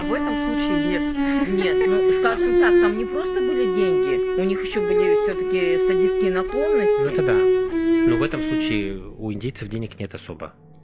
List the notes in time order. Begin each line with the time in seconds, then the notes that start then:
0.00 D4
1.14 C#4
1.46 F#4
2.35 F4
2.93 F#4
4.71 G#4
5.32 F#4
6.48 G#4
7.09 F#4
7.70 E4
8.31 D#4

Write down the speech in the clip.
А в этом случае нефть. Нет, ну, скажем так, там не просто были деньги, у них еще были все-таки садистские наклонности. Ну это да. Но в этом случае у индейцев денег нет особо.